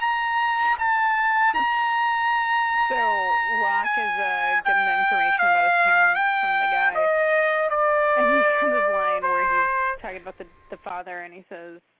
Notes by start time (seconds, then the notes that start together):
0.00 A#5
0.78 A5
1.54 A#5
3.84 G#5
4.64 G5
5.38 F5
6.14 G5
6.94 D#5
7.69 D5
9.22 C5